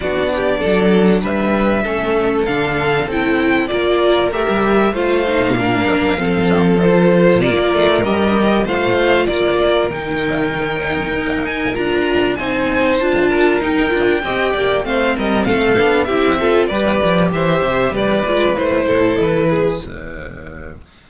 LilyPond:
<<
  \new Staff \with { instrumentName = "violin" } { \time 4/4 \tempo 4 = 97 d''2 e''2 | f''4 g''4 d''4 e''4 | f''2. c''4 | d''4 dis''4 f''4 d''4 |
g''2~ g''8 gis''8 ais''4 | gis''4 a''4 g''2 | f''8 dis''8 f''4 e''4 d''4 | e''4 d''4 c''4 b'4 | }
  \new Staff \with { instrumentName = "violin" } { \time 4/4 fis'8 g'8 a'4 b'4 a'4~ | a'2 ais'2 | c''4 ais'4 a'2 | ais'2 c''4 ais'4~ |
ais'1 | c''4. ais'4. dis''8 d''8 | c''8 ais'8 a'4 g'8 a'8 b'4 | c''4 b'4. a'4 gis'8 | }
  \new Staff \with { instrumentName = "viola" } { \time 4/4 d'2. cis'4 | d'4 e'4 f'4 g'4 | f'8 dis'8 d'4 c'4 f'4~ | f'4 g'4 f'2 |
dis'2. f'4 | dis'4 f'4 dis'8 f'8 g'4 | c'4. d'8 e'8 f'8 g'4~ | g'4. f'8 e'2 | }
  \new Staff \with { instrumentName = "cello" } { \time 4/4 b4 fis4 g4 a4 | d4 c'4 ais4 a16 g8. | a4 ais4 f2 | ais8 a8 g4 a4 ais4 |
dis2 dis'4 d'4 | c'4 d'4 dis'8 d'8 c'8 ais8 | a8 g8 a8 b8 c'4 g8 f8 | e8 c8 g8 gis8 a8 a,8 e4 | }
>>